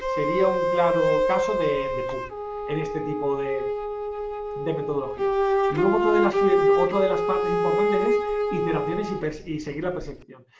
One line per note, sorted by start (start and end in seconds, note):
0.00 2.29 C5
2.29 5.17 G#4
5.17 5.75 G4
5.76 6.32 F4
6.32 6.90 G4
6.90 9.21 G#4